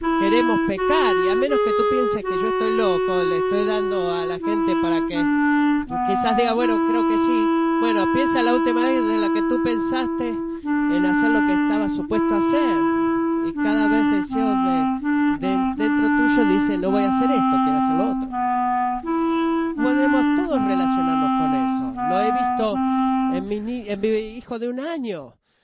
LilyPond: \new Staff \with { instrumentName = "clarinet" } { \time 4/4 \tempo 4 = 82 e'4 fis'4 gis'4 fis'4~ | fis'2 e'4 d'4 | b4 e'2.~ | e'2~ e'8 d'4.~ |
d'8 e'2 d'4 c'8~ | c'8 d'8 c'8 d'4. c'4~ | c'4 b4 e'4 d'4 | c'2 b4 c'4 | }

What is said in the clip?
Queremos pecar y a menos que tú pienses que yo estoy loco, le estoy dando a la gente para que pues, quizás diga, bueno, creo que sí. Bueno, piensa la última vez de la que tú pensaste en hacer lo que estaba supuesto a hacer. Y cada vez deseo de, dentro tuyo dice, no voy a hacer esto, quiero hacer lo otro. Podemos todos relacionarnos con eso. Lo he visto en mi, en mi hijo de un año